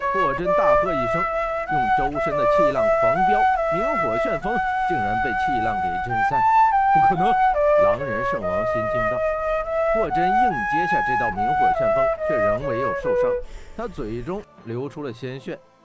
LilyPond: \new Staff \with { instrumentName = "flute" } { \time 4/4 \tempo 4 = 143 cis''4 d''4 e''2 | fis''4 e''8 d''4 e''4 fis''8~ | fis''8 e''2 fis''4.~ | fis''2~ fis''8 g''8 a''4 |
g''4 fis''4 d''4 cis''4 | dis''2. e''4 | fis''4 gis''2 fis''4 | e''4 dis''4 cis''4 b'4 | }